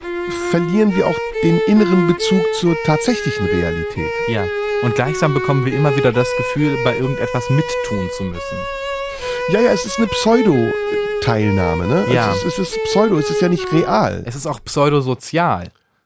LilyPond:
\new Staff \with { instrumentName = "violin" } { \time 4/4 \tempo 4 = 137 f'2 ais'4 a'4 | f'4 a'4 ais'4 gis'4~ | gis'4 ais'4 gis'4. fis'8~ | fis'4 gis'4 b'4 ais'4 |
b'2. cis''4~ | cis''4 b'4. cis''8 b'8 a'8 | gis'2 ais'4 b'4~ | b'4 a'4 gis'4 fis'4 | }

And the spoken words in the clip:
verlieren wir auch den inneren Bezug zur tatsächlichen Realität. Ja. Und gleichsam bekommen wir immer wieder das Gefühl, bei irgendetwas mittun zu müssen. Ja, ja, es ist eine Pseudo-Teilnahme, ne? Ja. Es, ist, es ist Pseudo, es ist ja nicht real. Es ist auch pseudosozial.